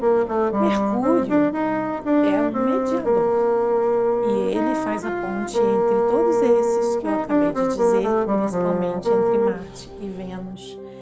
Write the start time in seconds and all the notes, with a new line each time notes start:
0.00 A#3
0.27 A3
0.51 G3
1.00 C4
1.29 D4
1.52 D#4
2.04 D4
2.52 C4
3.04 A#3
4.52 D#4
5.01 F4
5.52 A#3
7.02 D#4
7.28 D4
7.54 C4
7.77 A#3
8.02 A3
8.25 G3
8.50 F3
9.03 A#3